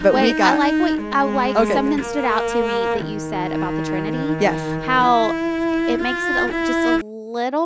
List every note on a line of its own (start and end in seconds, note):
0.00 0.97 D#4
0.98 1.98 G#3
2.00 3.00 A#3
3.00 5.00 D#3
5.02 5.99 E4
5.99 6.49 F4
6.50 7.00 E4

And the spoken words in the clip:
But Wait, we got. I like what I like. Okay, something good. stood out to me that you said about the Trinity. Yes. How it makes it a, just a little